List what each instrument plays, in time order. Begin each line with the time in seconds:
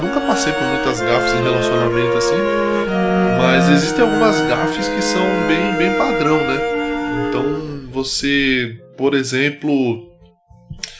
0.00 cello A#3, clarinet C#4 C#5, violin F#5
0.50 clarinet D#4
0.95 cello A3, clarinet F4 C5, violin F5
1.41 violin D#5
1.88 cello A#3, clarinet A#4, violin C#5
2.40 cello G#3
2.86 cello F#3, clarinet A#3, violin D#5
3.34 cello F3
3.81 cello D#3, clarinet D#4, violin F#5
4.75 cello G#3, clarinet B4, violin F5
5.73 cello A#3, clarinet A#4
6.68 clarinet D4
7.12 clarinet G#4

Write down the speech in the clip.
Nunca passei por muitas gafes em relacionamento assim. Mas existem algumas gafes que são bem, bem padrão, né? Então você, por exemplo,